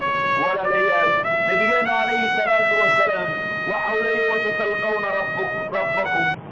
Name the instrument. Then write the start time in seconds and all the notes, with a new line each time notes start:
trumpet
0.00 C#5
0.64 D5
1.23 E5
1.85 F#5
2.46 E5
3.08 D#5
5.73 E5
6.04 F#5